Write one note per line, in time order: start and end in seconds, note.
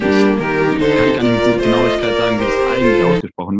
0.00 0.40 G3
0.00 0.71 A#3
0.00 0.39 D4
0.00 0.38 G4
0.38 0.80 D#3
0.38 0.80 G4
0.38 0.78 A#4
0.72 1.17 D#4
0.79 1.00 D3
0.79 1.20 A4
0.79 1.19 C5
1.01 1.20 C3
1.17 1.60 A#2
1.17 2.37 F4
1.17 1.57 A#4
1.17 1.60 D5
1.57 1.99 A3
1.57 1.97 C5
1.57 2.01 D#5
1.99 2.39 A#3
1.99 2.80 A#4
1.99 2.38 D5
2.38 2.60 D#4
2.38 2.78 G4
2.38 3.18 C5
2.61 2.81 C4
2.80 3.10 F4
2.80 3.01 F4
2.80 3.21 A4
3.01 3.21 F3
3.10 3.20 D#4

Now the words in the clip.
ich, kann ich gar nicht mit Genauigkeit sagen, wie das eigentlich ausgesprochen